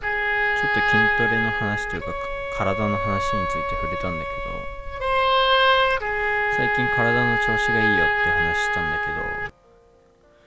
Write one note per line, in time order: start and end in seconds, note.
0.02 2.00 G#4
2.00 5.00 C#5
5.00 6.00 C5
6.00 9.50 G#4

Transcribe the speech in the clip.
ちょっと筋トレの話というか体の話について触れたんだけど最近体の調子がいいよって話したんだけど